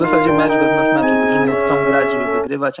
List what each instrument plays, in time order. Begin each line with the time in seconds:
0.00 tuba D#4, trombone F4, horn A#4, trumpet F5
0.27 tuba D4, trumpet G5
0.39 trumpet G#5
0.48 trombone D#4, tuba D#4, trumpet G5
1.01 tuba C4, horn G#4, trumpet G#5
1.47 tuba C#4, trombone C#4, trumpet E5
2.23 horn A4